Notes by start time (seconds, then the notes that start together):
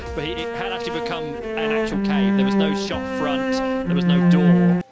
0.00 A#3
1.42 A3
1.92 G3
2.90 C4
3.85 F3